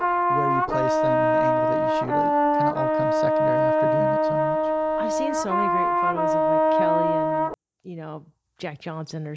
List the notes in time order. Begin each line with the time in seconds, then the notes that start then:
0.00 F4
0.70 D#4
2.07 D4
2.75 D#4
5.48 F4
6.15 D#4